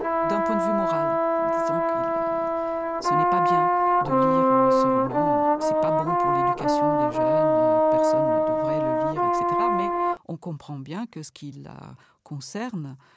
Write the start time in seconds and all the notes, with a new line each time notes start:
0.00 E4
3.03 F4
4.08 C4
5.10 D4
5.58 D#4
6.05 F4
6.62 D4
7.13 D#4
9.15 F4